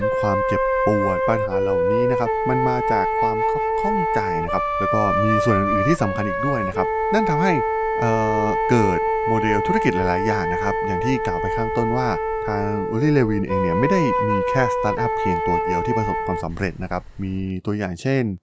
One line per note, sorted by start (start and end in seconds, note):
0.00 1.49 C5
1.49 2.24 B4
2.24 4.47 A4
4.47 5.97 D5
5.98 6.73 C#5
6.73 13.48 A4
13.48 14.96 B4
14.96 16.46 A4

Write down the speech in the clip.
ความเจ็บปวดปัญหาเหล่านี้นะครับมันมาจากความคับข้องใจนะครับแล้วก็มีส่วนอื่นๆที่สำคัญอีกด้วยนะครับนั่นทำให้เกิดโมเดลธุรกิจหลาย ๆ อย่างนะครับ อย่างที่กล่าวไปข้างต้นว่าทางอูลิเลวินเองเนี่ยไม่ได้มีแค่สตาร์ทอัพเพียงตัวเดียวที่ประสบความสำเร็จนะครับ มีตัวอย่างเช่น